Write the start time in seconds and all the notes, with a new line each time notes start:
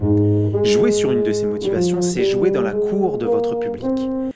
0.00 G#2
0.52 G#3
1.63 G3
1.74 F3
2.18 G3
2.71 G#3
3.24 A#3
3.82 C4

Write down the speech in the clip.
Jouer sur une de ces motivations, c'est jouer dans la cour de votre public.